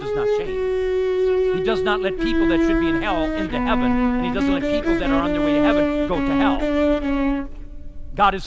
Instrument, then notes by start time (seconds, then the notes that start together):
viola
0.00 G#4
0.45 F#4
2.17 E4
3.05 D#4
3.50 B3
4.38 C#4
4.60 D4
4.84 E4
5.02 C#4
5.22 D4
6.14 C#4
6.60 D4
7.01 C#4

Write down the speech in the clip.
does not change. He does not let people that should be in hell into heaven, and He doesn't let people that are on their way to heaven go to hell. God is